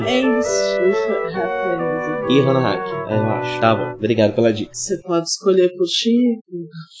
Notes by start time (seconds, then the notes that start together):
0.00 A#3 G4 C#5 E5
0.21 A3 A4 D5
0.43 G3 B4 E5
0.88 A3 A4 C#5
1.08 G4 B4
1.33 A#3 F#4 C#5 F#5
1.77 B3 B4 D5
2.21 E3 G4 C#5
2.65 F#3 F#4 A#4
2.89 E4
3.09 B2 D4 F#4 B4